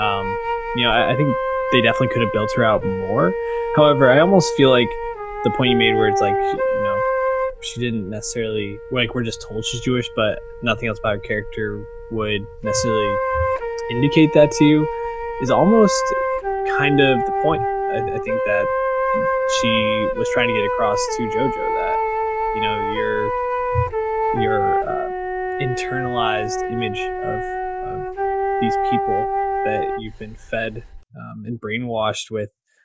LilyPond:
\new Staff \with { instrumentName = "flute" } { \time 4/4 \tempo 4 = 64 ais'4 c''2 ais'4~ | ais'4. gis'8 g'4 c''4 | ais'1~ | ais'4. c''4 ais'4.~ |
ais'8 c''4 g'2 c''8~ | c''4. b'4 a'4.~ | a'8 b'4 a'8 g'8 fis'4.~ | fis'2 g'2 | }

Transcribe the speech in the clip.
Um, you know, I, I think they definitely could have built her out more. However, I almost feel like the point you made where it's like, you know, she didn't necessarily like we're just told she's Jewish, but nothing else about her character would necessarily indicate that to you is almost kind of the point. I, I think that she was trying to get across to JoJo that you know your your uh, internalized image of of these people that you've been fed um, and brainwashed with